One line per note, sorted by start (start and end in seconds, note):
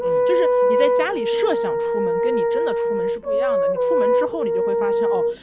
0.00 1.07 B4
1.08 3.22 A#4
3.23 3.75 C#5
3.75 4.29 B4
4.29 5.36 A#4